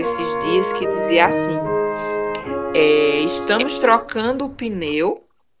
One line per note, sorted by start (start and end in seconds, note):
0.00 0.42 A#3
0.00 0.81 F4
0.00 1.61 A#4
0.00 0.81 C#5
0.42 0.82 G#3
0.81 1.22 G3
0.81 2.43 D#4
0.81 1.62 D#5
1.24 1.64 D#3
1.61 2.45 G#3
1.61 2.42 G#4
1.61 2.45 C5
2.42 4.06 C#4
2.42 4.08 C#4
2.42 4.04 F4
2.42 4.07 G#4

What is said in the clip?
esses dias que dizia assim: é, estamos trocando o pneu